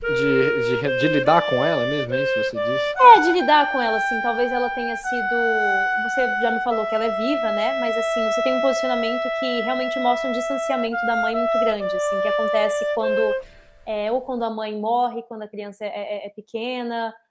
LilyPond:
\new Staff \with { instrumentName = "clarinet" } { \time 4/4 \tempo 4 = 143 ais'2 c''4 d''4~ | d''4 c''4 d''4 fis''4 | g''1 | fis''1 |
e''1~ | e''1~ | e''2 f''4 e''4 | d''2. c''4 | }